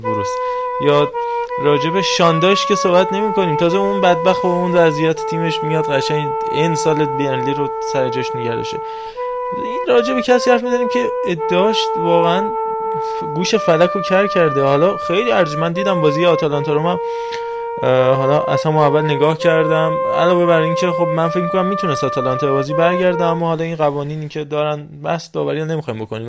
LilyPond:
\new Staff \with { instrumentName = "saxophone" } { \time 4/4 \tempo 4 = 82 b'4. ais'8 b'4 cis''4 | a'4 b'2 a'4~ | a'1~ | a'8 b'4 d''8 c''8 b'4 a'8~ |
a'2~ a'8 d''4.~ | d''4. c''4 ais'4.~ | ais'8 c''4 ais'4 c''4.~ | c''4 d''2 c''8 ais'8 | }